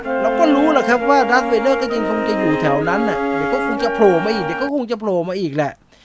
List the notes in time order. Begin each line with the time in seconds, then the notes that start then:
0.00 A3 C4 C5 F5
0.95 A#3 C#4 A#4
1.89 C4 D#4 D#5
2.37 G#4
2.83 C#4 F5
3.75 A#3 A#4 G5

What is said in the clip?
เราก็รู้แหละครับว่าดาร์ธเวเดอร์ก็ยังคงจะอยู่แถวนั้นน่ะเดี๋ยวก็คงจะโผล่มาอีกเดี๋ยวก็คงจะโผล่มาอีกแหละ